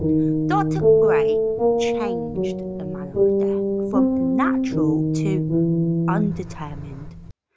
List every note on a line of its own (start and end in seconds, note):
0.00 0.79 D#3
0.80 1.58 A3
1.58 2.34 A#3
2.34 3.13 F#3
3.15 3.93 G3
3.93 4.71 C4
4.71 5.49 D#3
5.49 6.28 E3